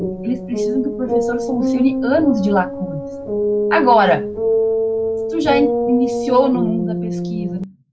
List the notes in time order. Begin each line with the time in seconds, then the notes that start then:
0.00 F#3
0.52 G#3
1.08 A#3
1.59 C4
2.19 C#4
3.26 G#3
4.35 A3
5.44 A#3
6.53 F3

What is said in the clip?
eles precisam que o professor solucione anos de lacunas. Agora, se tu já iniciou no mundo da pesquisa,